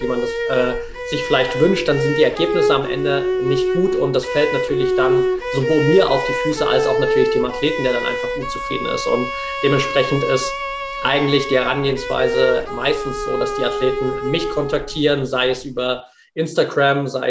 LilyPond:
\new Staff \with { instrumentName = "viola" } { \time 4/4 \tempo 4 = 128 ais'2 b'2 | ais'4 gis'4 fis'2~ | fis'4 b'4 fis'4. b'8 | ais'4 b'4 a'2 |
b'2 cis''2~ | cis''1~ | cis''4. b'8 ais'4 gis'4~ | gis'1 | }